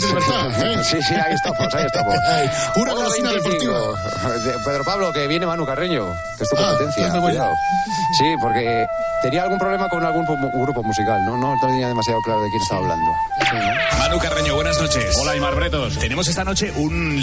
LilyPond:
\new Staff \with { instrumentName = "flute" } { \time 4/4 \tempo 4 = 122 c''4 e''4 g''4 e''4 | f''4 e''4 d''2 | e''1~ | e''4 d''4 e''8 f''8 g''4 |
a''4 g''8 f''8 e''4 f''4~ | f''2 g''4 a''4 | ais''2 a''4 g''8 f''8 | e''4 d''2 c''4 | }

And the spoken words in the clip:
de Libertad. ¿eh? Sí, sí, ahí estamos, ahí estamos. Ay, pura golosina 25. De- Pedro Pablo, que viene Manu Carreño, que es tu Ah, competencia. voy cuidado. Sí, porque tenía algún problema con algún grupo musical, ¿no? No tenía demasiado claro de quién estaba hablando. Manu Carreño, buenas noches. Hola, Aymar Bretos. Tenemos esta noche un